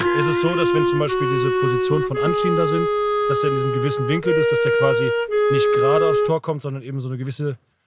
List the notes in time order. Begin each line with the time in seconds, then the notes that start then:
0.00 F4
1.05 F#4
2.11 G#4
4.22 A#4
5.28 G#4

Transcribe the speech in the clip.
ist es so, dass wenn zum Beispiel diese Positionen von Anschieden da sind, dass er in diesem gewissen Winkel ist, dass der quasi nicht gerade aufs Tor kommt, sondern eben so eine gewisse